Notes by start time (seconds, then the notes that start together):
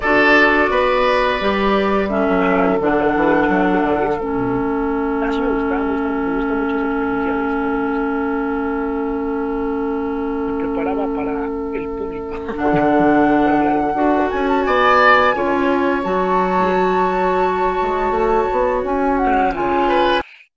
0.00 D4 F#4 A4 D5
0.70 B3 B4
1.40 G3 G4
2.08 C#4 A4 E5
2.28 F#3
2.79 D3 D4 F#5
3.15 E3
3.48 F#3
3.82 D3
4.15 A3 C#4 E5
12.54 D3 D4 F#5
13.93 D4 F#4
14.30 C#4 G#5
14.48 A5
14.62 B3 D5 G#5
15.34 C#4 F4 C#5
16.03 F#3 F#4 A5
17.81 G#3
18.10 A3
18.51 B3
18.83 C#4 G#5
19.17 F#5
19.53 C#3 F4 G#5
19.88 B4